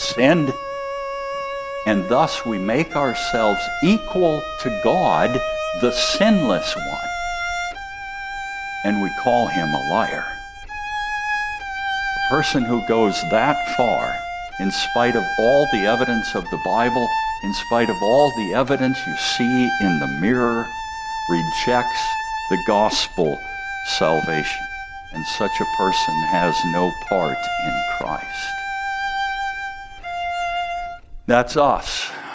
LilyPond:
\new Staff \with { instrumentName = "violin" } { \time 4/4 \tempo 4 = 62 cis''2. f''4 | dis''2. f''4 | g''2. gis''4 | g''4 f''2 g''4~ |
g''4 a''4 ais''4~ ais''16 g''8.~ | g''4 a''2. | g''2 a''2 | f''4 g''2 f''4 | }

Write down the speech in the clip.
sinned. And thus we make ourselves equal to God, the sinless one. And we call him a liar. A person who goes that far, in spite of all the evidence of the Bible, in spite of all the evidence you see in the mirror, rejects the gospel salvation and such a person has no part in Christ. That's us.